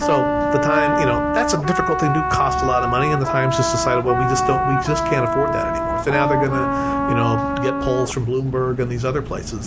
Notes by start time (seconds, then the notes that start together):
0.00 D4
1.63 F#4
3.23 E4
4.07 F#4
4.85 E4
6.11 D4
6.47 C#4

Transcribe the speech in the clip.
So the time, you know, that's a difficult thing to do, cost a lot of money, and the Times just decided, well, we just don't, we just can't afford that anymore. So now they're going to, you know, get polls from Bloomberg and these other places